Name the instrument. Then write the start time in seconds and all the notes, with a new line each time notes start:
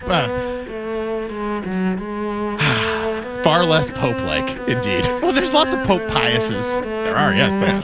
cello
0.01 B3
0.68 A3
1.29 G#3
1.65 F#3
1.97 G#3
2.59 A3
3.23 B3
3.90 C4
4.57 B3
5.22 C4
5.90 A3
6.52 B3
6.83 A3
7.16 G3